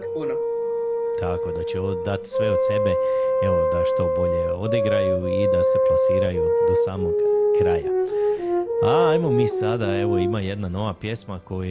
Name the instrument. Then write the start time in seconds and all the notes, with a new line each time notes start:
horn
0.00 A#4
2.31 C5
4.63 C#5
5.21 C5
6.33 A#4
6.95 G#4
7.81 F#4
8.08 G#4
8.37 F4
8.66 A#4
9.23 G#4
9.50 F#4
9.81 F4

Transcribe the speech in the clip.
ti puno. tako, da će dati sve od sebe, evo da što bolje odigraju i da se plasiraju do samog kraja. A ajmo mi sada, evo ima jedna nova pjesma koja